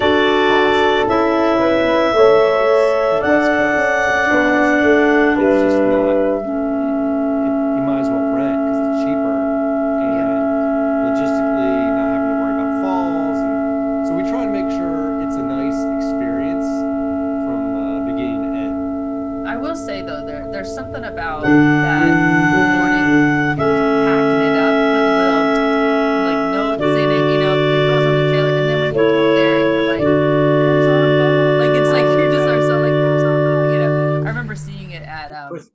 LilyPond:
<<
  \new Staff \with { instrumentName = "clarinet" } { \time 4/4 \tempo 4 = 56 d''4 e''2 fis''4~ | fis''4 e''2.~ | e''1~ | e''1~ |
e''1 | fis''2 e''2~ | e''4 d''2 cis''4 | d''1 | }
  \new Staff \with { instrumentName = "horn" } { \time 4/4 a'4. b'8 cis''4 d''4~ | d''4 b'4 a'2~ | a'1~ | a'1~ |
a'1~ | a'1~ | a'1~ | a'1 | }
  \new Staff \with { instrumentName = "clarinet" } { \time 4/4 fis'4 e'4 a'2 | d'2 cis'2~ | cis'1~ | cis'1~ |
cis'1 | d'2 cis'2~ | cis'4 fis'2 e'4 | fis'1 | }
  \new Staff \with { instrumentName = "tuba" } { \time 4/4 d'4 cis'4 a4 d'8 cis'8 | b8 a8 g4 a2~ | a1~ | a1~ |
a1 | d8 e8 fis8 d8 a2~ | a4 d2 a4 | d1 | }
>>